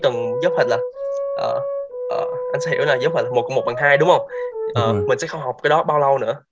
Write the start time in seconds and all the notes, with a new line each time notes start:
0.00 B4
0.93 C#5
1.89 B4
3.55 C#5
3.69 D#5
3.80 C#5
4.29 B4
4.51 A4
4.75 G#4